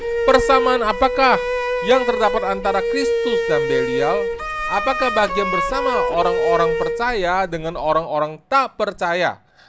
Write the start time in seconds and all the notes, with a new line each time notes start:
0.00 A#4
0.87 B4
2.63 A#4
4.39 D#5
5.28 C#5
5.70 B4
6.16 A#4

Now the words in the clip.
Persamaan apakah yang terdapat antara Kristus dan Belial? Apakah bagian bersama orang-orang percaya dengan orang-orang tak percaya?